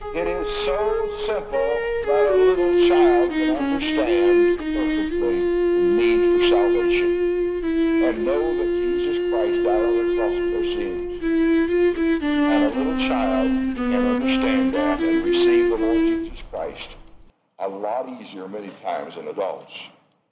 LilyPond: \new Staff \with { instrumentName = "viola" } { \time 4/4 \tempo 4 = 118 gis'2. ais'4 | gis'8 fis'8 f'4. dis'8 cis'8 dis'8 | f'4 dis'4 f'2~ | f'2. e'4 |
f'1~ | f'2 e'4 f'8 e'8 | d'4 c'2 b4 | c'4 d'8 e'8 f'4 e'4 | }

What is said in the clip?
It is so simple that a little child can understand perfectly the need for salvation and know that Jesus Christ died on the cross for their sins. And a little child can understand that and receive the Lord Jesus Christ a lot easier many times than adults.